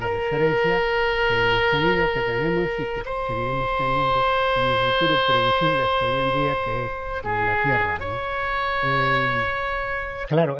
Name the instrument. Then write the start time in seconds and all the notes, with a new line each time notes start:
oboe
0.00 A#4
3.05 C5
7.24 G#4
7.99 C#5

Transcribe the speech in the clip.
de referencia que hemos tenido, que tenemos y que seguiremos teniendo en el futuro previsible hasta hoy en día, que es eh, la Tierra. Eh, claro,